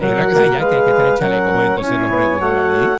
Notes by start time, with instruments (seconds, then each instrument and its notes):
0.00 bassoon F#3, horn F#4, flute A#4, clarinet F#5
0.32 bassoon A#3
0.58 bassoon G#3, horn G#4, flute B4, clarinet F5
1.18 bassoon F#3, horn C#4, flute A#4, clarinet F#5
1.77 bassoon C#4, horn E4, flute C#5, clarinet G#5
2.09 bassoon B3
2.38 bassoon A3, horn F#4, clarinet F#5